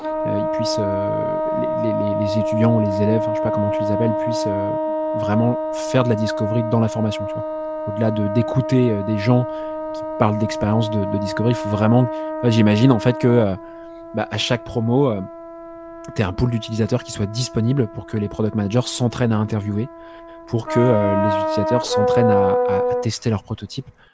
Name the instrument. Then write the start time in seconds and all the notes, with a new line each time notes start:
trombone
0.00 D#4
13.48 E4
20.66 D#4
21.86 B3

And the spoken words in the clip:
ils puissent, les, les, les, étudiants ou les élèves, je je sais pas comment tu les appelles, puissent vraiment faire de la Discovery dans la formation, tu vois. Au-delà de d'écouter des gens qui parle d'expérience de, Discovery, il faut vraiment. J'imagine en fait que euh, bah, à chaque promo, euh, tu as un pool d'utilisateurs qui soit disponible pour que les product managers s'entraînent à interviewer, pour que euh, les utilisateurs s'entraînent à, tester leurs prototypes.